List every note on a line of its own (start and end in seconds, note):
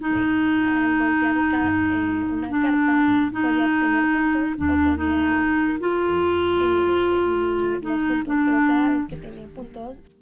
0.00 2.47 D#4
2.49 3.31 D4
3.31 4.55 D#4
4.57 4.96 D4
4.96 5.78 D#4
5.79 7.82 F4
7.82 8.23 D#4
8.25 9.07 D4